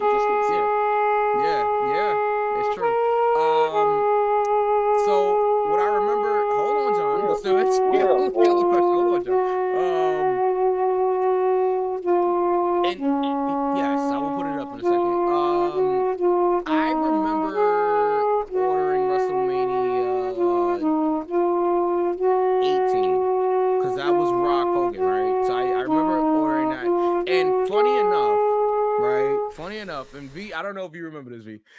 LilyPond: \new Staff \with { instrumentName = "saxophone" } { \time 4/4 \tempo 4 = 65 gis'2. ais'4 | gis'1 | fis'4 f'4 fis'2~ | fis'4 f'4 cis'2 |
f'4 fis'8 f'8 dis'4 gis'4 | fis'2 f'8 dis'8 f'4 | fis'2 f'4 fis'4 | dis'4 f'8 fis'8 gis'2 | }